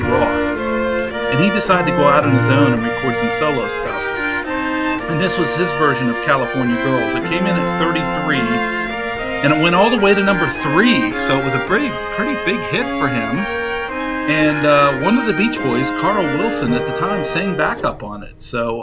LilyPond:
<<
  \new Staff \with { instrumentName = "violin" } { \time 4/4 \tempo 4 = 108 ais'4 c''4 d''4 c''4 | ais'4 f''2 g''4 | a''4 ais''2~ ais''8 g''8~ | g''4 f''2.~ |
f''2 g''4 gis''8 g''8 | f''4 dis''2 f''4 | g''4 gis''2 g''4 | f''2 dis''2 | }
  \new Staff \with { instrumentName = "trumpet" } { \time 4/4 f'2 ais'4 a'4 | f'4 d''4. c''8 ais'4 | c''4 d''2. | c''8 g'8 a'2 c''4 |
d''8 dis''8 f''8 d''8 ais'4 c''4 | gis'8 ais'8 c''2 cis''4~ | cis''4 c''4 ais'2 | c''4 ais'8 gis'8 g'2 | }
  \new Staff \with { instrumentName = "cello" } { \time 4/4 d'4 f'2~ f'8 c'8 | d'4 ais'4. gis'8 g'8 f'8 | dis'4 f'2. | e'4 c'2 f'4 |
ais'4. gis'8 g'8 f'8 dis'4 | f'8 g'8 gis'2. | ais'4 dis'4 f'4 dis'4~ | dis'4 d'4 ais2 | }
  \new Staff \with { instrumentName = "double bass" } { \time 4/4 ais4 a4 ais4 f4 | ais,4 ais2 dis'8 d'8 | c'4 ais2. | c'4 f2 a4 |
ais8 c'8 d'8 ais8 dis'8 d'8 c'4 | cis'4 gis2 cis'4 | ais4 c'4 d'4 dis'4 | gis4 ais4 dis2 | }
>>